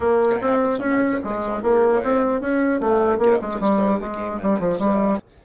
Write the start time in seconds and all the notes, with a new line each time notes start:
0.00 A#3
0.41 C4
0.79 C#4
1.24 G#3
1.62 A#3
2.03 C4
2.41 C#4
2.80 A3
3.18 A#3
3.41 G#3
3.60 G3
4.00 G#3
4.42 G3
4.59 F3
4.78 G3